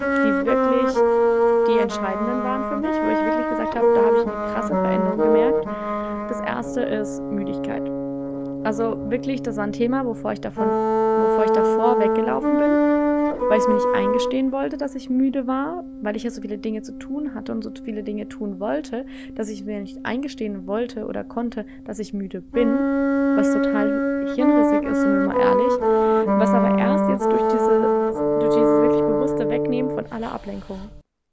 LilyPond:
\new Staff \with { instrumentName = "bassoon" } { \time 4/4 \tempo 4 = 64 cis'8 c'8 ais4 gis4 dis'4 | ais8 gis8 fis8 dis8 gis4 cis4~ | cis2.~ cis16 a8.~ | a4~ a16 d'4 b4 c'8.~ |
c'1~ | c'1 | cis'2 d'8 cis'8 b8 a8 | g4 a4 d2 | }